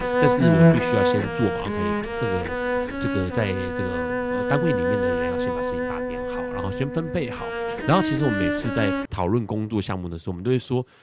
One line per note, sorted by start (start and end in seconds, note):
0.00 0.40 B3
0.40 0.78 E3
0.78 1.19 B3
1.23 1.65 A#3
1.66 2.03 G#3
2.03 2.45 A#3
2.47 2.88 B3
2.90 3.30 C#4
3.30 7.37 B3
7.37 7.78 A#3
7.80 8.19 D#4
8.19 8.61 D4
8.65 9.05 C#4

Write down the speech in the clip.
但是我们必须要先做嘛。OK，这个 这个在这个呃单位里面的人要先把事情打点好，然后先分配好，然后其实我们每次在讨论工作项目的时候，我们都会说。